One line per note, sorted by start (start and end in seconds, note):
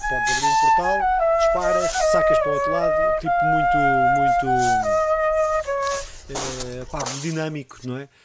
0.00 0.40 G#5
0.41 0.81 A5
0.82 1.00 G#5
1.00 1.19 F#5
1.19 1.59 E5
1.61 1.80 D#5
1.80 1.91 E5
1.92 2.00 F#5
2.00 2.40 D#5
2.40 2.80 C#5
2.80 3.20 D#5
3.25 4.44 F5
4.44 4.82 F#5
4.82 5.63 D#5
5.65 6.05 C#5